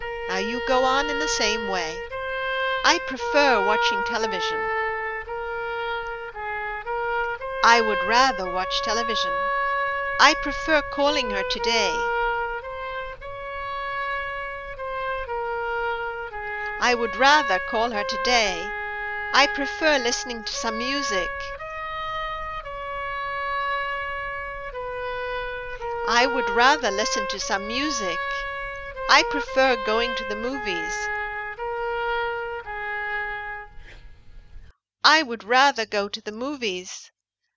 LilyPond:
\new Staff \with { instrumentName = "oboe" } { \time 4/4 \tempo 4 = 57 ais'2 c''4 ais'4 | a'4 ais'4 gis'8 ais'8 c''4 | cis''2~ cis''8 b'8 ais'4 | c''8 cis''4. c''8 ais'4 gis'8 |
cis''4 c''8 gis'2 cis''8~ | cis''8 dis''4 cis''2 b'8~ | b'8 ais'4 c''8 cis''4. c''16 ais'16 | c''4 gis'4 ais'4 gis'4 | }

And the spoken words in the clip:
Now you go on in the same way. I prefer watching television. I would rather watch television. I prefer calling her today. I would rather call her today. I prefer listening to some music. I would rather listen to some music. I prefer going to the movies. I would rather go to the movies.